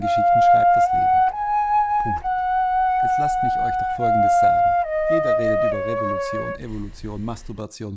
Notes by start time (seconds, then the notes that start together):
0.00 F5
0.85 F#5
1.31 G#5
2.21 F#5
3.96 F5
4.83 D#5
5.72 C#5